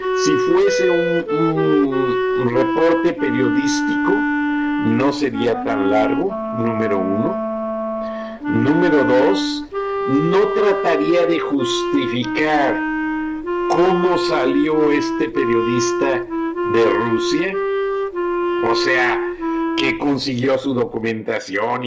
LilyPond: \new Staff \with { instrumentName = "clarinet" } { \time 4/4 \tempo 4 = 96 fis'4 b'4 a'8 g'8 fis'4 | e'4 d'2.~ | d'8 cis'16 b16 cis'4 a2~ | a4. d'2 g'8~ |
g'2~ g'8 f'4 dis'8~ | dis'4. f'2 e'8~ | e'8 f'4. e'8 f'4. | g'4 f'2 e'4 | }